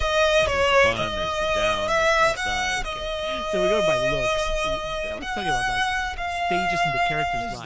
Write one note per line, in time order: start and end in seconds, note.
0.00 0.47 D#5
0.47 0.94 C#5
0.96 1.88 D#5
1.88 2.35 E5
2.36 2.83 F#5
2.84 5.20 D#5
5.21 6.15 F#5
6.17 7.56 F5